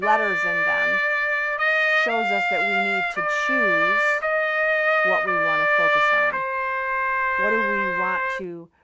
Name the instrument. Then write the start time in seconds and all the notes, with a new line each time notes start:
trumpet
0.01 D5
1.58 D#5
2.09 F5
3.15 D5
4.21 D#5
5.26 D5
6.32 C5